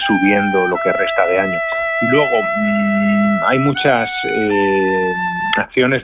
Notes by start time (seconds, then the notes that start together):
0.00 G5
0.74 E5
3.74 F#5
4.49 A5